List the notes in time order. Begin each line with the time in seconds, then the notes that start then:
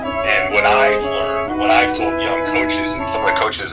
0.00 C#4 E4 C#5 E5
0.26 F#4
0.50 G#3 G#4 C5 D#5
1.00 C#4 C#5 E5
1.46 D#4 F#4 B4 F#5
1.98 E4 G#5
2.43 D#4
2.96 C#4 C#5 A5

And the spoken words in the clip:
and what I've learned, and what I've told young coaches, and some of the coaches